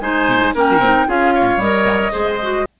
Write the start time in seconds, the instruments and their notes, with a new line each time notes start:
0.00 bassoon G#3, clarinet D#4, oboe C5, flute G#5
0.54 bassoon A#3, clarinet C#4, oboe A#4, flute G5
0.79 bassoon C4, clarinet D#4
1.07 bassoon C#4, clarinet F4, oboe G#4, flute F5
1.35 oboe C#5
1.57 bassoon G3, clarinet A#4, flute D#5
2.12 bassoon G#3, clarinet G#4, oboe C5
2.42 clarinet F#4